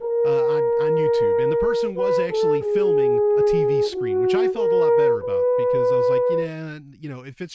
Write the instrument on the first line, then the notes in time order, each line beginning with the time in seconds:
horn
0.00 A#4
1.95 B4
2.29 A4
2.60 G#4
3.91 F#4
4.54 A#4
5.20 B4